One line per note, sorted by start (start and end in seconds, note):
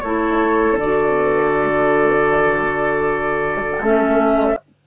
0.00 0.75 A3
0.00 0.79 E4
0.00 4.56 A4
0.00 0.76 C#5
0.75 3.78 D3
0.75 3.83 F#4
0.75 3.83 D5
3.78 4.54 A3
3.78 4.56 C#4
3.78 4.56 E5